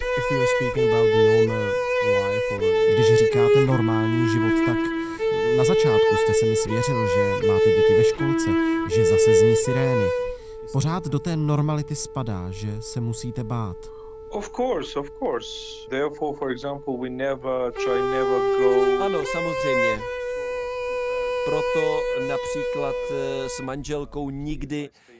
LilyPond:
\new Staff \with { instrumentName = "violin" } { \time 4/4 \tempo 4 = 81 b'4 a'4 b'4. a'8~ | a'8 gis'8 e'2 a'4~ | a'4 b'4 a'4 e'4 | a'4 b'4 a'2~ |
a'1~ | a'1 | g'2 c''4 b'4~ | b'1 | }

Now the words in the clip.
If we are speaking about the normal life or... Když říkáte normální život, tak na začátku jste se mi svěřil, že máte děti ve školce, že zase zní sirény. Pořád do té normality spadá, že se musíte bát. Of course, of course. Therefore, for example, we never try never go. Ano, samozřejmě. Proto například eh, s manželkou nikdy